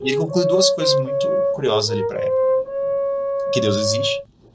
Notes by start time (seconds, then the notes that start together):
0.00 G#4
0.27 C#5
0.78 C5
1.05 C#5
1.58 G#4
1.87 A#4
2.15 C5
2.65 C#5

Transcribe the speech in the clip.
E ele conclui duas coisas muito curiosas ali para a época: que Deus existe